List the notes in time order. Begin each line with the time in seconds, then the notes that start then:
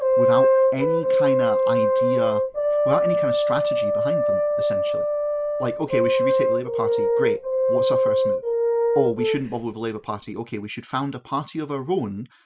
0.00 C5
0.77 B4
1.02 C5
2.54 D5
5.89 C5
6.64 A#4
7.42 C5
8.42 A#4
9.16 A4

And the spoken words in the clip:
without any kind of idea, without any kind of strategy behind them, essentially. Like, okay, we should retake the Labour Party. Great. What's our first move? Oh, we shouldn't bother with the Labour Party. Okay, we should found a party of our own